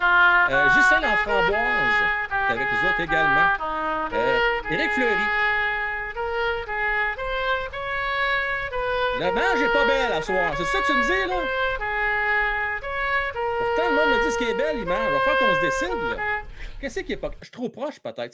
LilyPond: \new Staff \with { instrumentName = "oboe" } { \time 4/4 \tempo 4 = 117 f'4 fis'4 gis'8 ais'8 gis'4~ | gis'8 g'8 gis'4 g'4 dis'4 | ais'4 gis'2. | ais'4 gis'4 c''4 cis''4~ |
cis''4 b'4 ais'2 | gis'8 cis''4. c''4 gis'4~ | gis'4 cis''4 ais'2~ | ais'4 c''2 ais'8 gis'8 | }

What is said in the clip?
euh, Gisèle Enframboise, qui est avec nous autres également, euh, Éric Fleury, La manche n'est pas belle à soir. C'est ça que tu me dis, là? Pourtant, le monde me dit ce qui est belle, l'image. Il va falloir qu'on se décide, là. Qu'est-ce qui est pas. Je suis trop proche, peut-être.